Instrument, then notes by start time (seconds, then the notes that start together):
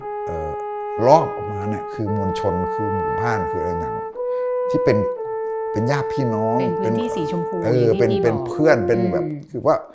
horn
0.00 G#4
2.05 A4
4.15 B4
5.16 A4
7.76 G4
8.29 F4